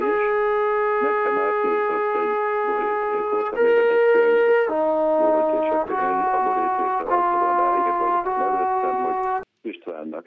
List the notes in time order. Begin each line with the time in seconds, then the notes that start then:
0.00 G#4
3.56 A#4
4.68 D#4
5.87 F#4
7.09 F4
8.25 F#4